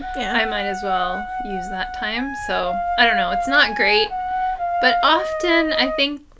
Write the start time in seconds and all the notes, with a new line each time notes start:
0.00 F#5
2.14 G#5
2.62 F5
3.59 G#5
4.08 F#5
4.57 F5
5.04 D#5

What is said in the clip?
Yeah. I might as well use that time. So I don't know. It's not great, but often I think